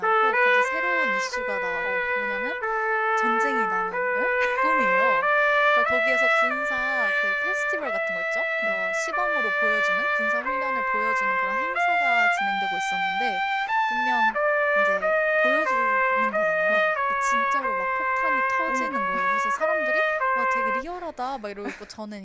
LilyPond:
\new Staff \with { instrumentName = "trumpet" } { \time 4/4 \tempo 4 = 92 a'8 b'8 c''4 b'2 | a'2 b'4 c''4 | d''4 e''4 d''2 | e''2 d''2 |
c''2 f''4 g''4~ | g''4 a''4 d''4 dis''4 | c''4 dis''4 cis''4 c''4~ | c''4 cis''4 dis''4 c''4 | }